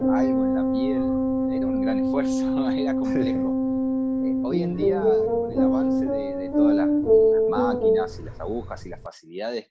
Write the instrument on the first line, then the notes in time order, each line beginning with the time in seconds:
tuba
0.00 C4
4.50 F3
4.80 G3
5.01 A3
5.26 A#3
5.55 C4
6.05 C#4
6.52 D4
7.05 A3
7.55 B3
7.80 A3